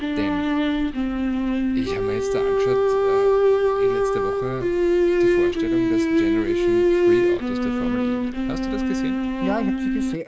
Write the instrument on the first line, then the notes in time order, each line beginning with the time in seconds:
viola
0.00 D4
0.93 C4
1.85 G4
4.61 F4
5.55 E4
6.46 F4
7.40 B3
8.33 C4